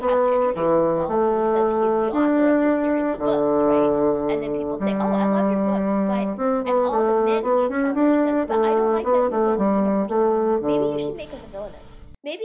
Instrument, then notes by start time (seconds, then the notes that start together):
bassoon
0.00 B3
0.55 E3
1.07 A3
2.11 D4
3.18 D3
4.79 G3
6.37 C4
6.63 B3
6.90 A3
7.42 B3
7.69 C#4
7.94 D4
8.48 A3
9.03 B3
9.30 A3
9.57 G3
10.08 A3
10.60 D3